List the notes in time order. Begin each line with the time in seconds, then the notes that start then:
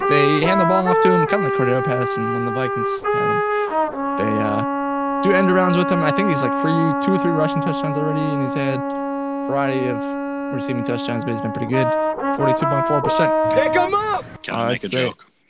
0.00 G4
0.44 E4
0.85 A4
1.27 G4
3.04 G#4
3.70 D#4
3.92 C#4
11.73 D#4
12.20 C#4
12.39 D#4
12.60 E4
13.05 D#4